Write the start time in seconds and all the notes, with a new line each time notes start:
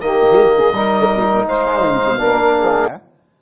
0.00 D#3 A#3 G4 D#5
0.55 G#4
0.73 G3 D#4 A#4
1.45 G#3 C5 F5
2.17 A#3 D4 A#4
2.57 G#4